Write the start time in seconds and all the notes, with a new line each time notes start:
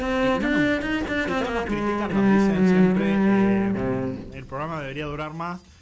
0.00 C4
0.41 D4
0.81 D#4
1.07 D4
1.28 C4
1.45 A#3
1.67 G#3
2.12 G3
2.53 F#3
2.95 G3
3.73 C3